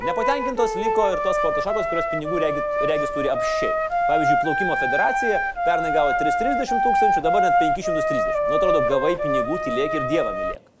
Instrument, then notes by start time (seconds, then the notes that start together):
flute
0.00 B4
0.56 A4
1.10 D5
1.66 E5
2.23 D5
3.33 D#5
3.89 F5
4.43 G5
5.54 F5
6.66 G5
7.22 F5
7.81 D#5
8.34 D5
8.89 C5
9.18 D5
9.43 D#5